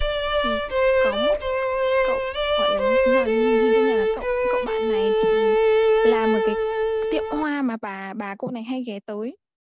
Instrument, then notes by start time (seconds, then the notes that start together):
violin
0.00 D5
0.70 C5
1.12 D5
1.40 C5
2.33 D5
2.78 C5
3.25 A4
4.21 B4
4.66 A4